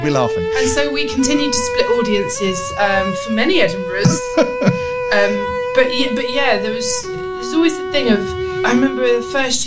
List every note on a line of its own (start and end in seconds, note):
0.01 1.18 A4
1.18 2.35 B4
2.35 3.52 C#5
3.52 7.03 B4
7.03 9.39 F#4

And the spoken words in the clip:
be laughing. And so we continued to split audiences um, for many Edinburghs. um, but yeah, but yeah, there was there's always the thing of I remember the first